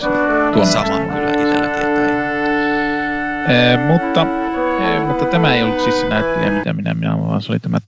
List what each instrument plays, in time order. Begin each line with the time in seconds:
0.00 bassoon B3, clarinet D4, oboe F#4, flute D5
0.26 bassoon A3
0.52 bassoon G3, oboe B4, flute E5
0.79 bassoon A3, clarinet C#4, oboe A4
1.07 bassoon D3, clarinet D4, flute F#5
3.43 bassoon D4
3.95 bassoon C#4, clarinet E4
4.52 bassoon B3, oboe C#5
4.80 bassoon A3
5.04 bassoon B3, oboe B4
5.31 bassoon A3
5.57 bassoon B3, clarinet D#4
6.11 bassoon E3, clarinet E4, flute G#5
6.38 clarinet D#4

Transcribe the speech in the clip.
siitä. Tuon Sama kyllä itselläkin, että ei. Öö, mutta, öö, mutta tämä ei ollut siis se näyttelijä, mitä minä minä vaan se oli tämä